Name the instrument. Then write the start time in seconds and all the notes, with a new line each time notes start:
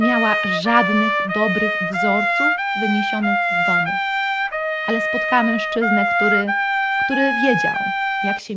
trumpet
0.00 D#5
0.64 D5
1.28 D#5
1.93 F5
2.57 G5
3.22 F5
3.85 G5
4.51 D#5
5.80 F5
6.46 G5
7.10 G#5
7.74 G5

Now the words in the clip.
miała żadnych dobrych wzorców wyniesionych z domu. Ale spotkała mężczyznę, który, który wiedział, jak się